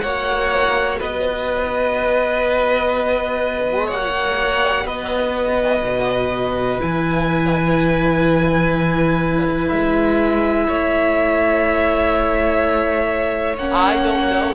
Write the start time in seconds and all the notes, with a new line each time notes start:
0.00 A#3 F#4 C#5 F#5
0.99 B3 B4 D#5
3.87 A#3 C#5 F#5
4.85 B3 B4 D#5
5.81 B2
6.79 E3 E4 G#5
9.68 G#3 E5
10.67 A3 C#5
13.57 A#3 C#4 F#5